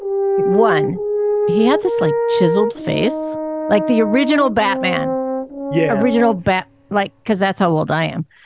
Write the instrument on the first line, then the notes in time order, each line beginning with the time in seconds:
horn
0.00 G4
0.94 G#4
1.82 A#4
2.75 D#4
4.57 C4
5.48 C#4